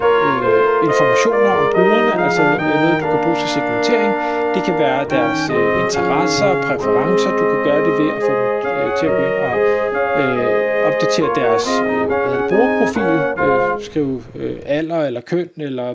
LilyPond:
<<
  \new Staff \with { instrumentName = "trumpet" } { \time 4/4 \tempo 4 = 139 cis''4 c''4 dis''4 d''4 | dis''4 f''4 g''4 f''4~ | f''2.~ f''8. g''16~ | g''8. dis''4 f''2 dis''16~ |
dis''1 | f''8 fis''8 dis''2 f''4 | dis''2 cis''4 dis''4 | f''8 fis''8 gis''4 fis''4 f''4 | }
  \new Staff \with { instrumentName = "horn" } { \time 4/4 ais'4 c''8 ais'8 c''4 ais'4~ | ais'4 gis'4 ais'2~ | ais'1~ | ais'8. gis'2.~ gis'16~ |
gis'2. c''4 | cis''2 c''4 cis''4 | c''2 ais'4 gis'4~ | gis'2 cis''4 c''4 | }
  \new Staff \with { instrumentName = "trombone" } { \time 4/4 f'1 | dis'4. d'8 dis'4 d'4~ | d'2.~ d'8. cis'16~ | cis'8. c'4 cis'2 c'16~ |
c'2. gis'4~ | gis'4 ais'4 gis'2~ | gis'2 f'8 fis'8 f'8 dis'8 | cis'4 dis'4 cis'4 f'4 | }
  \new Staff \with { instrumentName = "tuba" } { \time 4/4 ais4 a2 ais8 gis8 | g4 f4 dis4 ais4~ | ais2.~ ais8. dis16~ | dis8. gis8 fis8 f8 dis8 cis4 gis16~ |
gis1 | cis'4 fis4 gis4 cis'4 | gis2 ais4 c'4 | cis'4 c'4 ais4 gis4 | }
>>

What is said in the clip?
øh, informationer om brugerne, altså øh, noget, du kan bruge til segmentering. Det kan være deres øh, interesser, præferencer. Du kan gøre det ved at få dem øh, til at gå ind og øh, opdatere deres øh, hvad hedder det, brugerprofil, øh, skrive øh, alder eller køn, eller